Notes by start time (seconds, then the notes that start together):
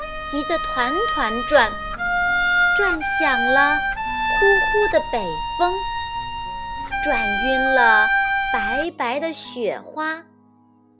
0.00 D#5
1.97 F5
3.00 G5
3.96 A5
4.95 A#5
6.91 G5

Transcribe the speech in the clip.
急得团团转，转响了呼呼的北风，转晕了白白的雪花。